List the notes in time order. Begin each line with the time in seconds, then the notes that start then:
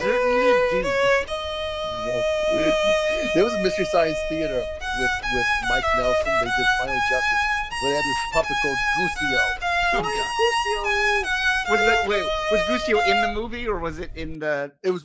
0.00 B4
0.82 C#5
1.27 D#5
4.80 F#5
5.22 G#5
5.62 F#5
5.83 E5
6.02 D#5
6.25 E5
6.45 F#5
6.87 G#5
7.70 A#5
8.32 A5
8.43 G#5
9.15 F#5
9.61 F5
10.03 A#5
10.84 G#5
11.23 F#5
11.65 F5
12.10 D#5
12.94 F5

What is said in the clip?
certainly do. you know there was a mystery science theater with with mike nelson they did final justice where they had this puppet called Gusio. Oh, Why God. Gusio? Was it wait, was Gusio in the movie or was it in the it was